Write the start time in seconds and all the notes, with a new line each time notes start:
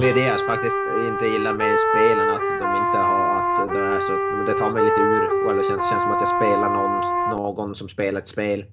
0.02 G4
1.58 A4
2.38 G4
2.62 F4
3.69 G4
4.76 A4
5.28 G4
5.78 F4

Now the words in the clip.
Det är det jag faktiskt inte gillar med spelen, att de inte har, att det är så, det tar mig lite ur själva känns, känns som att jag spelar någon, någon som spelar ett spel.